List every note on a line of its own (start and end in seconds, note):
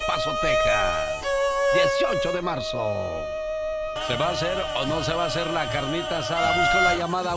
0.00 1.21 D#5
1.23 2.41 C#5
2.41 6.35 D#5
6.35 6.96 F5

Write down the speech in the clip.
Paso, Texas. 18 de marzo. ¿Se va a hacer o no se va a hacer la carnita asada? Busco la llamada